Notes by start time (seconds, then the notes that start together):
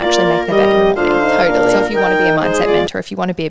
0.00 A#3 F4 A#4 D5
0.47 G3 G4 D#5
0.94 D3 F4 C5 F5
1.20 D#4
1.43 A#2 D4 A#4
1.91 D#3 D#4 G5
2.39 G#3 G#4 C5
2.64 F4 D5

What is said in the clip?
actually make their bed in the morning. totally. So if you want to be a mindset mentor, if you want to be a